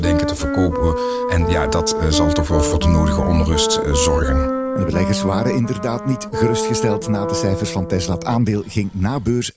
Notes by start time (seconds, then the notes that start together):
0.00 D4
0.39 C#4
0.69 B3
1.38 A3
2.10 D4
2.48 D3
2.79 G3
3.49 A3
3.89 B3
4.21 C4
4.91 G3
5.61 G#3
6.30 A3
6.99 E3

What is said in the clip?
denken te verkopen. En ja, dat uh, zal toch wel voor de nodige onrust zorgen. En de beleggers waren inderdaad niet gerustgesteld na de cijfers van Tesla. Het aandeel ging na beurs